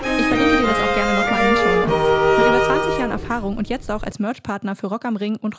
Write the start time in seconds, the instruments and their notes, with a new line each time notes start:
0.00 double bass C4, oboe D#5, violin G#5
0.06 viola D#4
0.34 double bass A#3, violin G5
0.62 double bass G#3, viola C5, violin F5
1.25 double bass A#3, viola A#4, oboe D5
1.56 viola G#4
1.87 double bass D#3, viola G4, oboe A#4, violin D#5